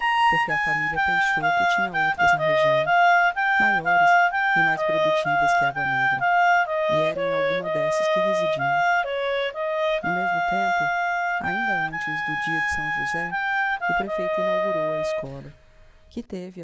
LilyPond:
\new Staff \with { instrumentName = "clarinet" } { \time 4/4 \tempo 4 = 126 ais''4 gis''4 g''4 f''4 | g''8 f''8 dis''4 f''4 g''4 | f''4 g''4 dis''4 f''4 | g''4 f''4 dis''4 cis''4 |
dis''2 f''4 cis''4 | dis''4 f''2. | g''4 gis''2. | g''4 f''8 dis''2~ dis''8 | }